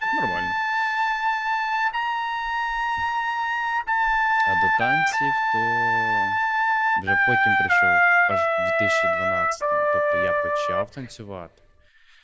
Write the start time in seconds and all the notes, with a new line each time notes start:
0.00 A5
1.92 A#5
3.86 A5
4.80 G5
5.12 A5
7.06 G5
7.69 F5
8.30 E5
9.60 D5